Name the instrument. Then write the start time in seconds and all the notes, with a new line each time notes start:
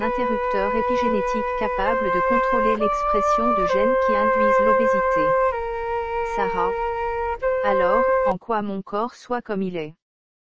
flute
0.00 B4
1.84 C5
2.79 D5
3.68 C5
5.51 A#4
7.41 C5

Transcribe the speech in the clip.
interrupteur épigénétique capable de contrôler l'expression de gènes qui induisent l'obésité. Sarah. Alors, en quoi mon corps soit comme il est?